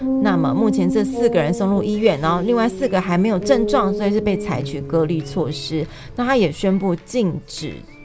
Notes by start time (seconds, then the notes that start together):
0.00 C4
1.13 A#3
1.74 G#3
2.23 F#3
3.40 G#3
4.52 C#3